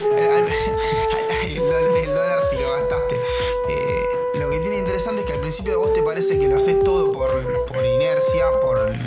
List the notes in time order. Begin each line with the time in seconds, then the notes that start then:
0.00 G#4
0.48 A4
1.56 B4
2.04 C#5
2.55 B4
5.64 A4
6.14 G4
7.17 C5
7.42 B4
7.72 C5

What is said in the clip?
El, el dólar, el dólar si lo gastaste. Eh, lo que tiene interesante es que al principio a vos te parece que lo haces todo por, por inercia, por